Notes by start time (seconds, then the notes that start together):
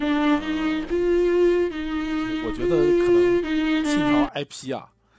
0.00 D4
0.41 D#4
0.90 F4
1.71 D#4
2.60 F4
3.43 D#4
3.84 D4